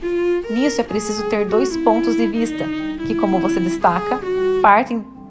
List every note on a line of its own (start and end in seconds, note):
0.02 0.43 F4
0.43 0.86 A#4
0.88 1.49 G#4
1.49 1.70 F#4
1.70 2.34 E4
2.34 2.97 D#4
2.98 3.81 E4
3.81 4.21 G#4
4.21 4.64 F#4